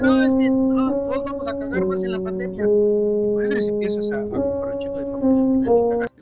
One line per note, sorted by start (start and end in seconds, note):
0.00 0.86 C4
0.86 1.73 C#4
1.73 2.58 F#3
2.58 4.32 G#3
4.34 5.21 C#4
5.21 5.64 C4
5.65 6.07 A#3